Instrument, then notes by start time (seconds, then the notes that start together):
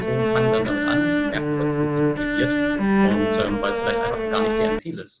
cello
0.00 A3
0.67 D4
1.34 D3
2.16 D4
2.78 G3
3.12 A3
3.49 A#3
4.13 A3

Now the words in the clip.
so und fangen dann damit an und merken aber, sie sind nicht motiviert und ähm, weil es vielleicht einfach gar nicht deren Ziel ist.